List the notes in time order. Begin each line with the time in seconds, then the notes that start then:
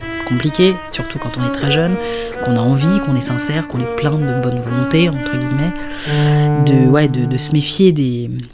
0.00 E4
0.46 D#4
0.94 E4
1.16 D#4
1.38 C#4
1.63 B3
1.86 A#3
2.34 B3
2.79 C#4
3.25 D4
3.76 A#3
4.20 B3
4.68 C#4
5.14 D4
6.06 D3